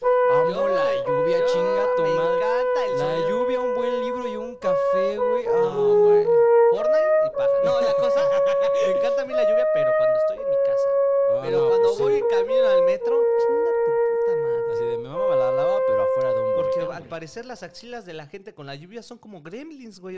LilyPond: \new Staff \with { instrumentName = "horn" } { \time 4/4 \tempo 4 = 113 b'4 cis''4 b'2~ | b'1~ | b'8. cis''4 b'8 ais'8 gis'4 ais'16~ | ais'8. dis''4 cis''2~ cis''16~ |
cis''4. dis''2 cis''8~ | cis''4. ais'4 gis'8 ais'8 c''8~ | c''8 ais'2.~ ais'8~ | ais'8 c''2.~ c''8 | }